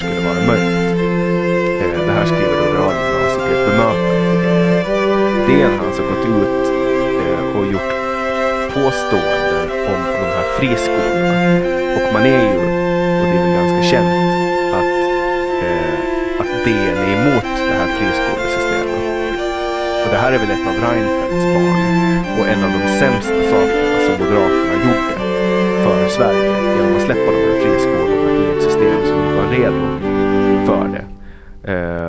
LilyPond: <<
  \new Staff \with { instrumentName = "violin" } { \time 4/4 \tempo 4 = 62 f''4 c''4 d''4 e''8 f''8 | d''2 c''2 | e''4 g''4 e''4 f''4 | g''4 a''2.~ |
a''4 g''8 f''8 g''4 f''8 g''8~ | g''2 a''4 g''4 | f''4 e''4 d''2 | c''4 a'2 g'4 | }
  \new Staff \with { instrumentName = "violin" } { \time 4/4 a'2 b'4 c''4~ | c''4 b'4 g'2 | c''4 d''4 c''2~ | c''1~ |
c''4 b'4 c''2 | d''4 c''2~ c''8 b'8 | a'4 g'8 c''4. b'4 | a'8 g'4 fis'16 e'16 fis'4 d'4 | }
  \new Staff \with { instrumentName = "viola" } { \time 4/4 c'4 f'2 g'4 | a'4 g'8 f'8 e'2 | g'2. f'4~ | f'8 e'8 f'2.~ |
f'2 e'4 f'4~ | f'4 e'4 f'8 e'8 d'4 | c'8 d'8 e'4 a'4 g'8 f'8 | e'4 d'8 a8 d'8 c'8 b4 | }
  \new Staff \with { instrumentName = "cello" } { \time 4/4 f2 e8 d8 c4 | f4 g4 c2 | c'4 b4 c'8 ais8 a8 f8 | c'4 f2 f'4 |
e'4 d'4 c'8 ais8 a4 | ais4 c'4 f4 g4 | a8 b8 c'4 fis4 g4 | c4 d4 d,4 g,4 | }
>>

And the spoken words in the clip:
skulle vara möjligt. Eh, det här skriver då Realgymnasiet i ett bemötande till DN. DN har alltså gått ut eh, och gjort påståenden om de här friskolorna. Och man är ju, och det är väl ganska känt, att, eh, att DN är emot det här friskolesystemet. Och det här är väl ett av Reinfeldts barn och en av de sämsta sakerna som Moderaterna gjorde för Sverige genom att släppa de här friskolorna i ett system som inte var redo för det. Eh,